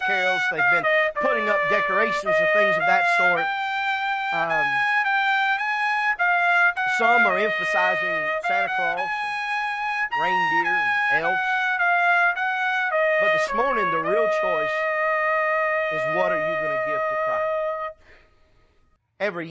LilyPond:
\new Staff \with { instrumentName = "trumpet" } { \time 4/4 \tempo 4 = 107 fis''4 f''8 dis''8 d''2 | dis''4 f''4 g''2 | gis''4 g''4 gis''4 f''4 | fis''8 f''8 dis''2 f''8 fis''8 |
gis''2 ais''4 gis''4 | fis''4 f''4 fis''4 dis''4 | cis''4 dis''2.~ | dis''1 | }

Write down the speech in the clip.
carols. They've been putting up decorations and things of that sort. Um, some are emphasizing Santa Claus and reindeer and elves. But this morning, the real choice is what are you going to give to Christ? Every